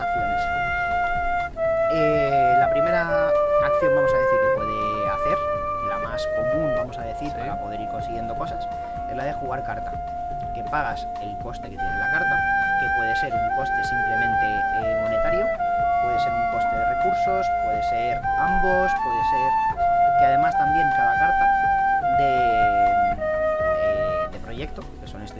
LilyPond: \new Staff \with { instrumentName = "flute" } { \time 4/4 \tempo 4 = 79 f''2 e''4 f''8 e''8 | d''4 c''4 d''2 | dis''4 f''2.~ | f''2.~ f''8 g''8~ |
g''4. f''16 g''4.~ g''16 e''8~ | e''8 f''2.~ f''8 | g''4 a''4 f''4 g''4~ | g''4 f''4. dis''4. | }